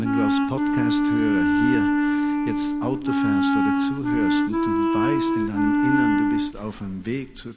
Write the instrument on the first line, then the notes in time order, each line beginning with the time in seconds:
clarinet
0.00 C#4
0.53 D4
3.01 C#4
4.00 D4
4.49 E4
5.51 D4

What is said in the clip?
wenn du als Podcast-Hörer hier jetzt Auto fährst oder zuhörst und du weißt in deinem Innern, du bist auf einem Weg zur